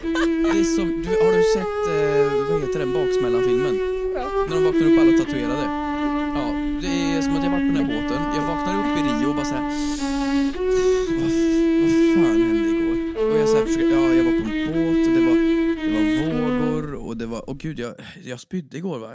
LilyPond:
\new Staff \with { instrumentName = "viola" } { \time 4/4 \tempo 4 = 114 e'2 a'4 gis'4~ | gis'4 fis'2. | g'8 fis'8 e'4 d'2~ | d'4 cis'2 d'4~ |
d'2. cis'4 | fis'4 e'2.~ | e'4 a4 e'4. dis'8 | e'2 dis'4 b4 | }